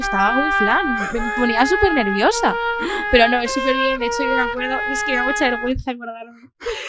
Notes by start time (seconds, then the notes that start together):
0.00 G4
1.17 G#4
2.31 A#4
2.87 G#4
3.44 C5
3.99 A#4
4.57 G#4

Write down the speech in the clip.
estaba un flan. Me ponía súper nerviosa. Pero no, es súper bien. De hecho, yo me acuerdo, y es que me da mucha vergüenza acordarme,